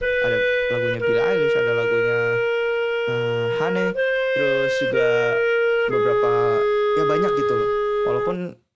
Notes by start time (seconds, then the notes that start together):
0.00 B4
0.99 A#4
3.94 C5
4.93 A#4
5.90 G#4